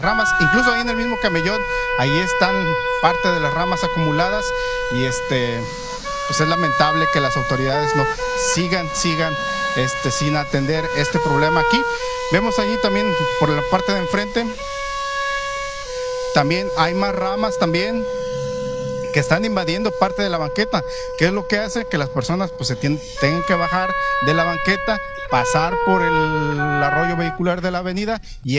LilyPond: \new Staff \with { instrumentName = "oboe" } { \time 4/4 \tempo 4 = 70 fis'4 b'2.~ | b'2. cis''4~ | cis''4 a'8 b'8 cis''2~ | cis''8 b'8 ais'4 b'2~ |
b'4 cis''4. b'4.~ | b'1~ | b'2. cis''4~ | cis''4. b'8 ais'4 fis'4 | }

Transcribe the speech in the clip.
ramas, incluso ahí en el mismo camellón, ahí están parte de las ramas acumuladas y este, pues es lamentable que las autoridades no sigan, sigan este, sin atender este problema aquí. Vemos allí también por la parte de enfrente, también hay más ramas también, que están invadiendo parte de la banqueta, que es lo que hace que las personas pues se tengan que bajar de la banqueta, pasar por el arroyo vehicular de la avenida y